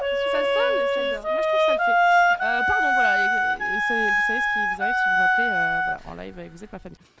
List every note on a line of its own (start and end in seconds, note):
0.00 1.19 C#5
1.23 1.77 D#5
1.77 2.37 F5
2.38 3.57 F#5
3.58 4.77 G#5
4.78 5.97 F#5